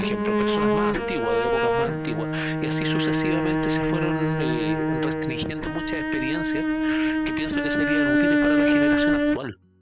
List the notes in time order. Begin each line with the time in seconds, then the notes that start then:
0.00 G#3
0.97 A#3
1.87 D#3
5.64 D#4
7.51 D4